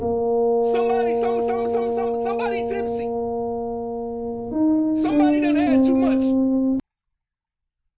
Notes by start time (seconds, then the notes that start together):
0.00 A#3
4.51 D#4
5.09 D4
5.66 C4